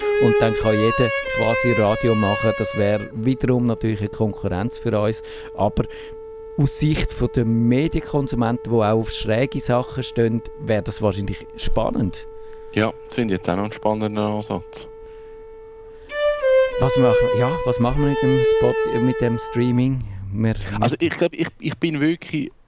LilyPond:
\new Staff \with { instrumentName = "violin" } { \time 4/4 \tempo 4 = 97 gis'4 cis''4 c''4 cis''4~ | cis''4 a'2.~ | a'1~ | a'1~ |
a'1~ | a'1~ | a'2 d''8 c''8 b'4~ | b'4 a'2. | }